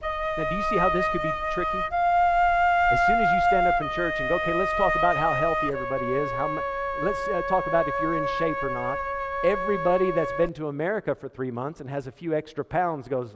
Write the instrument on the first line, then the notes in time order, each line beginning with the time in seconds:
flute
0.01 D#5
1.90 F5
3.81 D#5
5.72 C#5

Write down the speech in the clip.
Now, do you see how this could be tricky? As soon as you stand up in church and go, okay, let's talk about how healthy everybody is, how, let's uh, talk about if you're in shape or not. Everybody that's been to America for three months and has a few extra pounds goes,